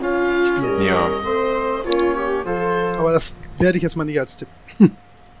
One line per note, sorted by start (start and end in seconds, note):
0.00 0.61 C#4
0.00 1.22 C#4
0.00 0.62 F4
0.00 0.62 F5
0.62 1.23 G3
0.62 1.23 A#4
0.62 1.85 D#5
1.22 1.85 A3
1.22 1.83 C4
1.22 1.84 C5
1.84 2.44 A#3
1.84 2.44 C#4
1.84 2.15 F4
1.84 2.45 C#5
2.15 2.45 G4
2.44 3.05 F3
2.44 3.06 F4
2.44 3.06 A4
2.44 3.06 C5